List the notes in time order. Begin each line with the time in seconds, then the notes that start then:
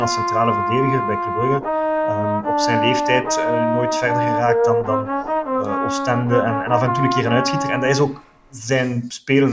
0.00 F4
1.64 D#4
2.43 D4
3.26 D#4
4.05 D4
4.44 A#3
4.85 C4
5.05 C#4
5.27 D#4
5.45 C4
5.65 C#4
6.28 C4
6.46 C#4
6.68 D#4
6.85 F4
7.24 C#4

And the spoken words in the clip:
als centrale verdediger bij Club Brugge. Um, op zijn leeftijd uh, nooit verder geraakt dan, dan Oostende en, en af en toe een keer een uitschieter. En dat is ook zijn spelen.